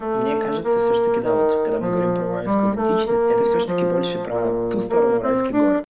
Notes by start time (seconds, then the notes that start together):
0.00 A3
0.64 A#3
1.22 D#3
1.80 F3
2.45 G3
2.76 A3
3.06 A#3
3.66 F3
4.29 A#2
4.89 A#3
5.22 C4
5.51 D4